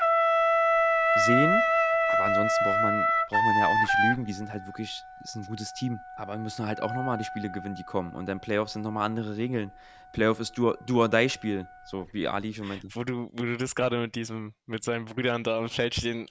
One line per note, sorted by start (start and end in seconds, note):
0.00 3.29 E5
3.32 3.87 A5
3.87 4.16 G5
4.16 12.02 F#5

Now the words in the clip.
sehen. Aber ansonsten braucht man, braucht man ja auch nicht lügen. Die sind halt wirklich, ist ein gutes Team. Aber müssen halt auch nochmal die Spiele gewinnen, die kommen. Und dann Playoffs sind nochmal andere Regeln. Playoff ist Do-or-Die-Spiel, so wie Ali schon meinte. Wo du, wo du das gerade mit diesem, mit seinen Brüdern da am Feld stehen